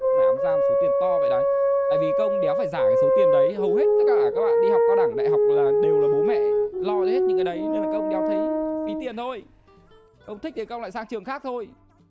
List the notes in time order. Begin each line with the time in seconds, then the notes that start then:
0.00 C5
0.36 C#5
2.75 C5
3.55 G#4
4.32 A#4
5.11 G#4
6.72 F#4
7.50 D#4